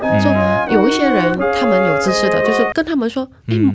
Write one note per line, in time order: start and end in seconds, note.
0.00 0.35 C4
0.00 0.34 D#4
0.00 0.67 D#5
0.00 0.67 G#5
0.34 0.65 C#4
0.34 0.68 F4
0.65 1.34 D#4
0.65 1.37 F#4
0.65 1.01 A#4
0.65 1.35 F#5
1.04 1.36 C5
1.36 2.04 C#4
1.36 2.41 G#4
1.36 2.03 C#5
1.36 2.07 F5
2.03 2.72 G#3
2.03 2.71 C5
2.03 2.72 D#5
2.42 2.72 F#4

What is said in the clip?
说有一些人他们有知识的，就是跟他们说，哎，